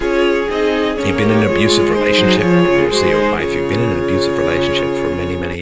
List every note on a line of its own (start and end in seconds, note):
0.00 0.48 C#4
0.00 0.46 F4
0.00 1.19 G#4
0.00 0.49 C#5
0.49 0.97 C4
0.49 0.96 D#4
0.49 0.96 D#5
0.96 1.45 A#3
0.96 1.20 C#4
0.96 1.93 C#5
1.22 1.47 D#4
1.22 1.46 G4
1.45 2.17 G#3
1.45 1.96 F4
1.45 5.56 G#4
1.93 2.43 D#4
1.93 2.38 C5
2.17 2.40 F#3
2.38 2.64 F3
2.38 2.91 F4
2.38 2.87 C#5
2.66 2.90 C#3
2.90 3.39 G#3
2.90 3.11 F#4
2.90 3.38 C5
3.11 3.36 D#4
3.36 5.56 C#3
3.36 5.54 F4
3.36 5.56 C#5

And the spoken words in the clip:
You've been in an abusive relationship. You're a CEO wife. You've been in an abusive relationship for many, many